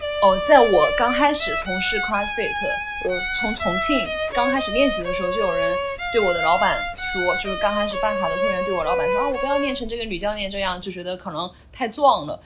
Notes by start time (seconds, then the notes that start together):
0.00 D5
1.39 E5
1.65 F#5
2.12 G#5
3.08 F#5
3.59 E5
4.06 D#5
4.32 C#5
4.55 D#5
5.04 C#5
5.98 F5
6.97 F#5
7.44 D#5
7.92 C#5
8.84 B4
9.34 C#5